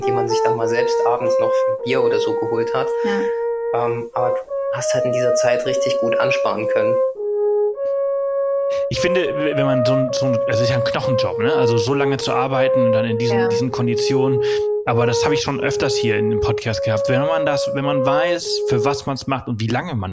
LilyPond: \new Staff \with { instrumentName = "horn" } { \time 4/4 \tempo 4 = 101 g'8 a'8 ais'4 c''4 ais'4~ | ais'2. c''8 cis''8 | dis''4. cis''4. c''4 | gis'4 cis''2 c''8 cis''8 |
dis''4 cis''4. c''8 ais'4 | gis'8 ais'8 c''4 ais'4 gis'4~ | gis'4 ais'4 gis'2 | cis''2 c''4 gis'4 | }